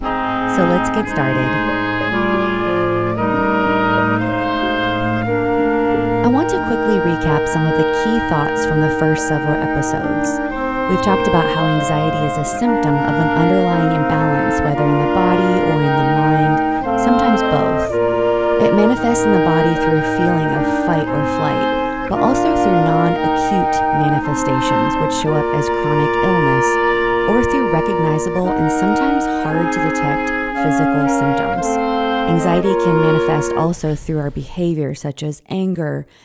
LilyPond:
<<
  \new Staff \with { instrumentName = "flute" } { \time 4/4 \tempo 4 = 57 gis'4 c''4 d''4 dis''4 | f''2 g''2~ | g''2. f''4~ | f''2. g''4 |
f''8 dis''8 d''4 g''2 | gis''4 f''4 g''4 a''4 | ais''2. fis''4 | gis''4 f''4.~ f''16 dis''16 cis''4 | }
  \new Staff \with { instrumentName = "oboe" } { \time 4/4 dis'4 gis'2 ais'4 | c''4 ais'2.~ | ais'2 c''2 | ais'4. a'8 ais'2 |
c''4 ais'2. | c''4 ais'2 c''4 | d''2. ais'4 | gis'4. ais'8 c''4 ais'4 | }
  \new Staff \with { instrumentName = "clarinet" } { \time 4/4 c'4 dis'4 f'4 dis'4~ | dis'4 d'4 dis'2~ | dis'1 | d'4 dis'4 f'4 dis'4 |
c'4 f'4 dis'2~ | dis'4 f'4 dis'2 | f'2. dis'4~ | dis'4 cis'4 c'4 f'4 | }
  \new Staff \with { instrumentName = "bassoon" } { \time 4/4 gis,4 gis4 g8 f8 g4 | gis4 ais4 dis2~ | dis4 dis'8 d'8 c'8 ais8 gis4 | ais4 c'4 d'4 dis'4 |
a4 ais4 dis4 dis'8 d'8 | c'4 d'4 dis'4 c'4 | ais2. dis'4 | c'4 cis'4 a4 ais4 | }
>>